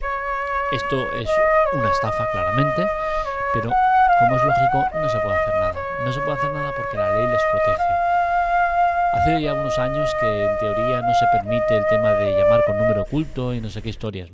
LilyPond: \new Staff \with { instrumentName = "flute" } { \time 4/4 \tempo 4 = 147 cis''2. dis''4 | cis''4 dis''2. | cis''4 fis''4 f''8 dis''8 f''8 fis''8 | dis''2 cis''2~ |
cis''4 dis''2 f''4~ | f''2. dis''4~ | dis''2. f''4 | dis''2 d''4 dis''4 | }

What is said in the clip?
Esto es una estafa claramente, pero como es lógico, no se puede hacer nada. No se puede hacer nada porque la ley les protege. Hace ya unos años que en teoría no se permite el tema de llamar con número oculto y no sé qué historias.